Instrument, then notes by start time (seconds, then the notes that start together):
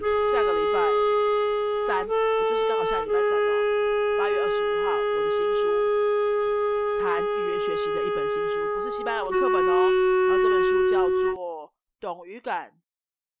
clarinet
0.00 G#4
2.06 A4
3.06 G#4
9.29 F#4